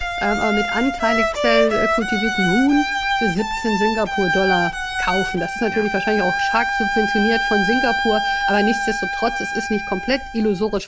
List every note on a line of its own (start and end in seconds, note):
0.00 0.99 F5
0.99 1.33 E5
1.35 1.69 D5
1.70 2.00 E5
2.00 2.68 F#5
2.68 3.36 G5
3.37 4.05 A5
4.05 4.72 G5
4.72 5.37 F#5
5.37 10.76 G5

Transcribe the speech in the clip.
ähm, aber mit anteilig Zell kultivierten Huhn für 17 Singapur-Dollar kaufen. Das ist natürlich ja. wahrscheinlich auch stark subventioniert von Singapur, aber nichtsdestotrotz, es ist nicht komplett illusorisch.